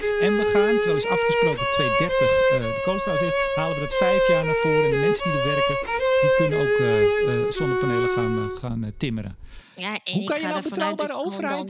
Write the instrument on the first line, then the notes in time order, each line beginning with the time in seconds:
violin
0.00 G#4
1.02 A#4
1.57 C#5
2.08 C5
2.61 C#5
3.90 C5
4.42 A#4
4.92 G#4
5.18 C#5
5.86 A#4
5.99 C5
6.49 G#4
7.55 F#4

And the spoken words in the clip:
En we gaan, terwijl is afgesproken 230 uh, de koolstraal dicht, halen we dat vijf jaar naar voren. En de mensen die er werken, die kunnen ook zonnepanelen gaan, gaan timmeren. Ja, Hoe kan je nou betrouwbare overheid...